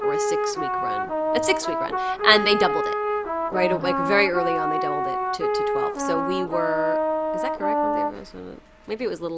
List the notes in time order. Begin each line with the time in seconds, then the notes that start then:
0.00 G#4
0.55 F#4
1.08 D#4
1.62 E4
1.91 F#4
2.18 G#4
3.25 E4
3.53 D#4
3.80 C#4
4.33 F#4
5.40 G#4
5.94 C#4
6.51 D#4
7.59 D4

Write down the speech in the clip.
or a six week run, a six week run, and they doubled it. Right, like very early on, they doubled it to, to twelve. So we were. Is that correct? When they maybe it was a little.